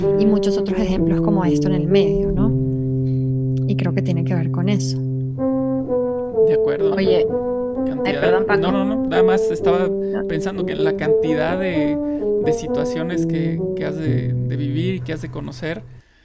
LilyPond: \new Staff \with { instrumentName = "tuba" } { \time 4/4 \tempo 4 = 128 g4. fis8 e4 d4 | g4 c2.~ | c2.~ c8 c'8~ | c'8 b4 a4 g8 a8 b8~ |
b8 c'8 b8 a8 g8 c'4 a8~ | a8 g2 fis8 g8 a8 | b8 cis'8 d'4 gis8 ais8 b4 | e4 fis4 b,2 | }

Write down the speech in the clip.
y muchos otros ejemplos como esto en el medio, ¿no? Y creo que tiene que ver con eso. De acuerdo. Oye, no, no, no. Nada más estaba pensando que la cantidad de, situaciones que, has de, vivir y que has de conocer,